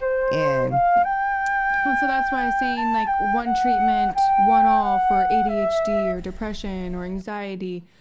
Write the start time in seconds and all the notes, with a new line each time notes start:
0.00 C5
0.70 F5
1.03 G5
2.75 A5
3.07 G5
3.43 F#5
4.14 G5
4.82 F#5
5.48 E5